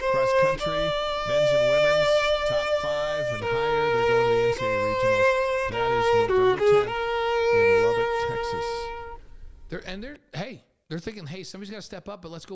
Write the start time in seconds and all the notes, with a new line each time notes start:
0.00 C5
0.59 D5
3.41 A#4
4.57 C5
5.71 A#4
6.28 F#4
6.58 G#4
6.86 A#4